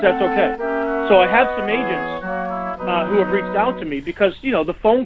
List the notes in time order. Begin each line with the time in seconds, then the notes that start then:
0.00 A3 C4 A4 F#5
0.57 A#3 C#4 G4 E5
0.85 F#4
1.12 B3 D#5
1.68 E3 G#4 C#5
2.20 F#3 A#3 F#4
2.49 E4
2.76 B2 F#3 D#4 B4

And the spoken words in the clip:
that's okay. So I have some agents uh, who have reached out to me because you know the phone